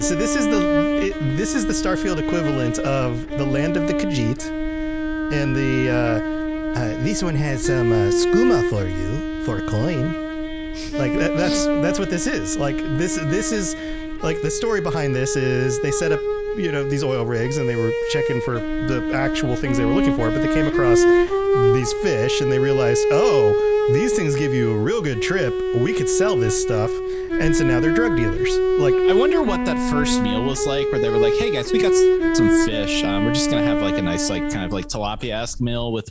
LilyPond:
\new Staff \with { instrumentName = "viola" } { \time 4/4 \tempo 4 = 55 d'4 dis'2 d'4 | dis'2. f'4 | dis'2 d'4 dis'4~ | dis'4 gis'2. |
ais'4 dis'4 cis'8 dis'8 f'8 g'8 | gis'2. fis'4~ | fis'4 e'4 fis'4 b4 | gis'4 fis'8 e'8 d'2 | }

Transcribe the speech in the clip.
So this is the it, this is the Starfield equivalent of the land of the Khajiit, and the uh, uh, this one has some uh, skooma for you for a coin. Like that, that's that's what this is. Like this this is like the story behind this is they set up you know these oil rigs and they were checking for the actual things they were looking for but they came across these fish and they realized oh these things give you a real good trip. We could sell this stuff. And so now they're drug dealers. Like I wonder what that first meal was like, where they were like, "Hey guys, we got some fish. Um, we're just gonna have like a nice, like kind of like tilapia-esque meal with